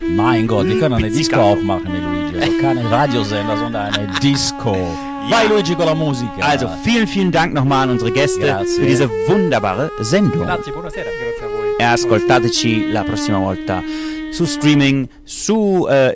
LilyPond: \new Staff \with { instrumentName = "viola" } { \time 4/4 \tempo 4 = 129 e'4 fis'4 e'2 | d'4 e'4 d'8 cis'8 d'4 | cis'1~ | cis'1~ |
cis'8 fis'2 f'4 a'8~ | a'8 gis'2. ais'8~ | ais'8 gis'4 f'4. dis'4 | d'4 dis'2 d'4 | }